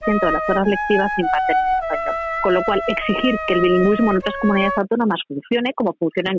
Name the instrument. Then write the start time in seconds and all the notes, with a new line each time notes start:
flute
0.01 D#5
0.62 G#5
1.21 F#5
1.81 E5
2.99 D#5
4.22 C#5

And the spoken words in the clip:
de las horas lectivas se imparten en español. Con lo cual, exigir que el bilingüismo en otras comunidades autónomas funcione, como funciona en